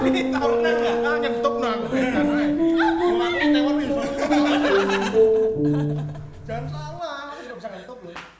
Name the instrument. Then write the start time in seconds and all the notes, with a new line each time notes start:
tuba
0.00 C4
0.41 A#3
1.91 C4
2.14 D4
2.57 E4
2.99 F4
3.41 D4
3.86 C#4
4.27 D4
4.68 G3
5.12 A3
5.55 D3